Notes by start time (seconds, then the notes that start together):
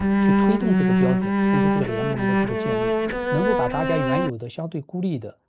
0.00 G3
0.60 F#3
1.21 G3
1.87 A3
2.16 G3
2.47 A3
3.11 B3
3.71 C4